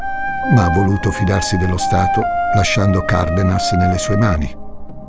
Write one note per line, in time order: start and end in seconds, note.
0.00 0.87 G5
0.88 1.75 G#5
1.78 2.21 G5
2.21 2.64 F5
2.64 3.51 D#5
3.52 3.93 F5
3.93 4.36 D#5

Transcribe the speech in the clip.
ma ha voluto fidarsi dello Stato lasciando Cardenas nelle sue mani.